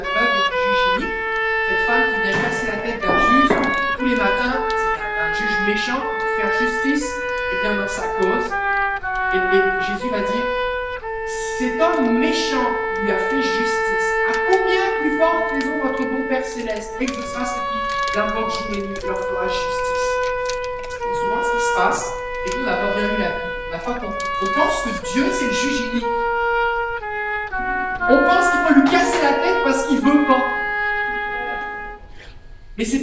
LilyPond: \new Staff \with { instrumentName = "oboe" } { \time 4/4 \tempo 4 = 60 cis''8 b'8 a'2 d''8 cis''8 | b'8 a'8 gis'4 a'4 b'4 | a'8 g'8 fis'4 b'4 a'4~ | a'1~ |
a'4 cis''2 b'4~ | b'4 ais'4 b'2 | cis''4 b'4 ais'4 gis'8 fis'8 | f'4 ais'4 gis'2 | }